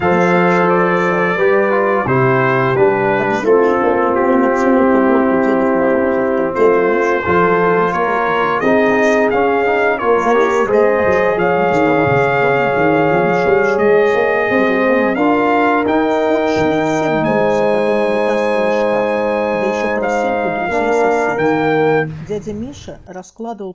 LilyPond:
<<
  \new Staff \with { instrumentName = "trumpet" } { \time 4/4 \tempo 4 = 87 f''4 d''2 c''4 | b'4 a'4 g'2~ | g'4. c''2 cis''8~ | cis''8 dis''4 f''4 cis''4 dis''8~ |
dis''8 f''2.~ f''8 | dis''2 f''4 g''4~ | g''4 gis''2.~ | gis''4 f''2 g''4 | }
  \new Staff \with { instrumentName = "horn" } { \time 4/4 c''2 b'4 g'4~ | g'4 f'2 e'4~ | e'4. f'4 a'4 ais'8~ | ais'8 gis'2 ais'4 c''8~ |
c''8 cis''2.~ cis''8~ | cis''4 c''4 ais'2~ | ais'4 c''2.~ | c''2 ais'2 | }
  \new Staff \with { instrumentName = "trombone" } { \time 4/4 a'2 g'8 f'8 e'4 | d'4 c'2.~ | c'2~ c'8 f'4.~ | f'8 dis'4 cis'8 dis'8 f'8 g'8 gis'8~ |
gis'1~ | gis'2 f'4 dis'4~ | dis'1~ | dis'2 d'4 ais4 | }
  \new Staff \with { instrumentName = "tuba" } { \time 4/4 f2 g4 c4 | g4 a8 ais8 c'2~ | c'4. a4 f4 ais8~ | ais8 c'4 cis'4 ais4 gis8 |
fis8 f8 dis8 cis4 dis8 f8 g8 | gis8 ais8 c'4 d'4 dis'4 | dis4 gis2.~ | gis2 ais4 dis4 | }
>>